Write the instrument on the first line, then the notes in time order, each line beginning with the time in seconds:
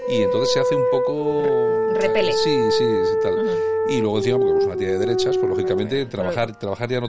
horn
0.00 B4
1.17 A4
4.12 G4
4.71 F#4